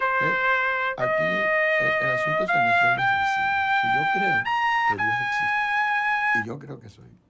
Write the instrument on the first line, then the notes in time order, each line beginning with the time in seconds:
trumpet
0.00 C5
0.99 D#5
2.47 F5
2.97 G5
4.44 A#5
4.97 G#5